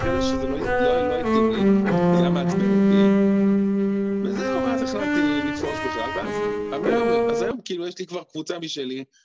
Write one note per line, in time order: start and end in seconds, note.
0.00 0.60 C4
0.65 1.24 B3
1.24 1.55 A3
1.56 1.87 G3
1.90 2.49 F3
2.49 4.37 G3
4.38 4.98 C4
4.98 5.61 D4
5.64 6.23 D#4
6.23 6.85 G#3
6.89 7.51 A#3